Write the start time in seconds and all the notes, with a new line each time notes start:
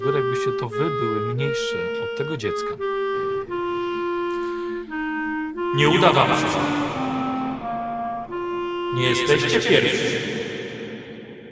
0.00 G4
0.69 G#4
1.36 A#4
2.40 G#4
2.77 G4
3.47 F4
4.87 D#4
5.53 F4
6.19 D#4
6.54 D4
6.92 C4
7.58 A#3
8.28 F4